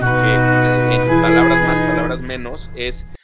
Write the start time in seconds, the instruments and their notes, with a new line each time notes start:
0.00 tuba B2, viola D#4, oboe F#4, violin B4
1.07 tuba E3, viola E4, oboe G#4
1.62 viola D#4